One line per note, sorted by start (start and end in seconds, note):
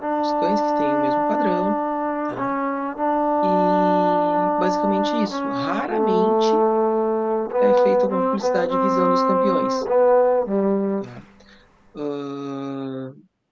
0.00 2.35 D4
2.37 2.96 C#4
2.96 5.29 D4
5.29 5.88 C#4
5.88 7.50 A3
7.51 8.09 B3
8.09 8.38 C4
8.41 8.68 B3
8.68 9.85 C4
9.87 10.46 B3
10.46 11.05 G3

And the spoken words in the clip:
os cães que têm o mesmo padrão, tá? E basicamente isso. Raramente é feita alguma publicidade visando os campeões. Tá? Uh,